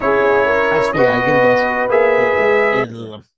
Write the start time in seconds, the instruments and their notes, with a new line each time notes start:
0.00 tuba C#4, trombone E4, horn G#4, trumpet C#5
0.45 horn A#4
0.92 tuba B3, trombone F#4, horn B4, trumpet D#5
1.88 tuba A#3, trombone G#4, trumpet E5
2.38 tuba G#3